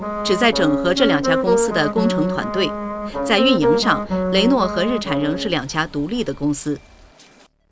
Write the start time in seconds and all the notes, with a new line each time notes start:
0.00 G#3
0.50 C#3
0.95 C#4
1.23 C4
1.44 A#3
1.69 G#3
1.95 F#3
2.39 G#3
3.12 C#3
3.35 C4
3.61 A#3
3.81 G#3
4.09 F#3
4.56 G#3
5.03 C#3